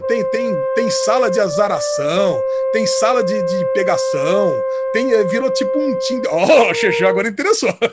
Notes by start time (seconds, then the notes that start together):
0.00 C5
1.45 D5
2.15 C5
6.53 A#4